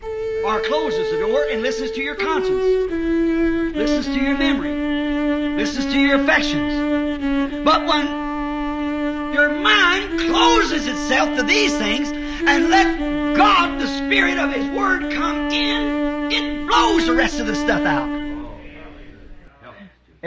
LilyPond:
\new Staff \with { instrumentName = "viola" } { \time 4/4 \tempo 4 = 104 a'2.~ a'8. g'16 | fis'4 e'4. d'8 cis'4 | d'2 cis'4 d'4~ | d'8 cis'8 d'2.~ |
d'4. e'4 d'4.~ | d'4. e'4 d'4 cis'8~ | cis'2 d'2~ | d'4 e'4 d'2 | }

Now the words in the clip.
Or closes the door and listens to your conscience, listens to your memory, listens to your affections. But when your mind closes itself to these things and let God, the Spirit of His Word, come in, it blows the rest of the stuff out. Oh, hallelujah. Help us to.